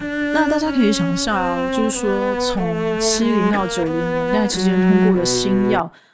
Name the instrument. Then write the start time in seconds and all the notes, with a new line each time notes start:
cello
0.00 D4
0.64 C#4
1.30 C4
1.94 B3
2.58 A3
3.21 G#3
3.56 A#3
3.86 B3
4.54 F#3
5.15 B2